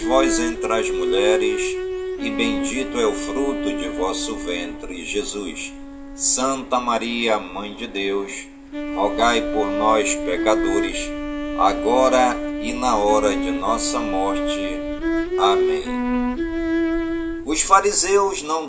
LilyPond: \new Staff \with { instrumentName = "viola" } { \time 4/4 \tempo 4 = 110 e'4 fis'2. | cis'4 d'2.~ | d'4 cis'2.~ | cis'1 |
d'2. e'4 | d'1 | cis'4 d'2~ d'8 e'8 | fis'4 b4 e'2 | }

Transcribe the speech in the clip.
vós entre as mulheres, e bendito é o fruto de vosso ventre, Jesus. Santa Maria, Mãe de Deus, rogai por nós, pecadores, agora e na hora de nossa morte. Amém. Os fariseus não